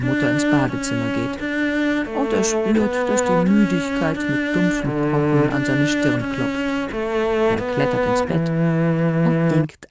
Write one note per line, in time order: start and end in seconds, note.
0.02 0.68 D4
0.68 1.37 C#4
1.39 2.05 D4
2.05 2.74 A3
2.78 3.47 B3
3.47 4.15 C#4
4.15 4.84 D4
4.85 5.51 D3
5.51 6.19 D4
6.19 6.88 C#4
6.91 7.58 A3
7.58 8.27 B3
8.28 9.65 E3